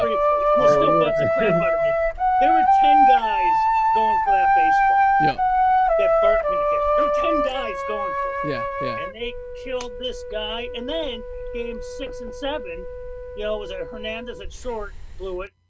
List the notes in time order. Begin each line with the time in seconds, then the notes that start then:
0.00 D5
1.05 E5
2.17 F#5
2.65 G5
3.20 A5
4.25 G5
5.36 F#5
5.88 E5
6.42 D5
7.52 C#5
9.11 B4